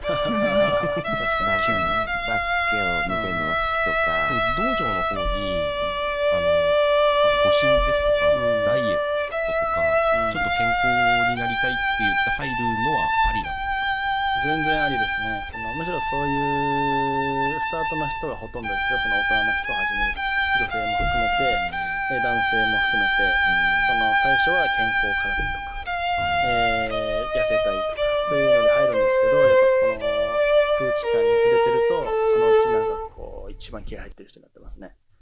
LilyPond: \new Staff \with { instrumentName = "violin" } { \time 4/4 \tempo 4 = 58 d''4 e''4 f''4 e''4~ | e''4 d''2.~ | d''4 e''4 f''4 g''4 | a''4 g''2 a''4~ |
a''2 g''4 gis''8 g''8 | f''4 g''2.~ | g''4 f''4 dis''4 d''4 | c''4 d''4 ais'4 a'4 | }